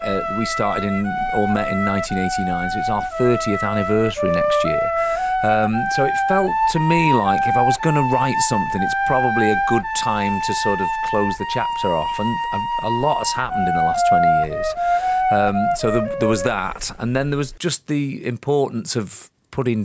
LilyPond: \new Staff \with { instrumentName = "flute" } { \time 4/4 \tempo 4 = 116 e''2 fis''4 e''4 | fis''2 e''2 | d''4 e''4 fis''4 g''4~ | g''8 a''8 ais''4 g''4 a''4~ |
a''4 g''2 a''4~ | a''2 ais''2~ | ais''2 fis''4 f''4 | dis''8 f''8 fis''4 f''8 dis''8 cis''4 | }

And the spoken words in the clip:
Uh, we started in or met in 1989, so it's our 30th anniversary next year. Um, so it felt to me like if I was going to write something, it's probably a good time to sort of close the chapter off. And a, a lot has happened in the last 20 years. Um, so there, there was that, and then there was just the importance of putting